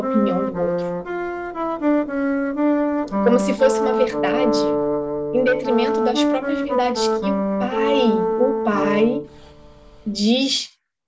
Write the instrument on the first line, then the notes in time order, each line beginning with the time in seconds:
bassoon
0.00 C4
0.53 F3
1.04 F4
1.54 E4
1.80 D4
2.07 C#4
2.55 D4
3.10 G3
3.57 A3
4.10 D3
5.62 A3
6.13 D4
6.40 C#4
6.68 B3
6.93 A3
7.20 G3
7.70 A3
8.71 D3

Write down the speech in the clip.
a opinião do outro como se fosse uma verdade em detrimento das próprias verdades que o Pai, o Pai diz